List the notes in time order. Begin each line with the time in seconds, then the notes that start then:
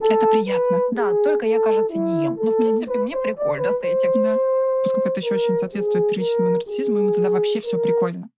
0.00 A4
0.46 B4
0.95 G#4
1.42 A4
1.89 E4
2.36 A4
2.86 B4
3.12 C5
3.36 D5
3.57 B4
3.80 C5
5.21 A#4
5.73 G#4
6.17 A#4
6.66 G#4
7.63 A#4